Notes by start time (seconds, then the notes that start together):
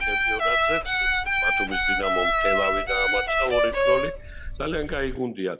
0.00 G5
0.39 E5
0.85 F#5
1.25 G5
1.70 F#5
2.02 E5
2.86 F#5
3.27 E5
3.50 D5
3.74 C#5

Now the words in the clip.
ჩემპიონატზეც ბათუმის დინამომ თელავი დაამარცხა 2-0. ძალიან კაი გუნდია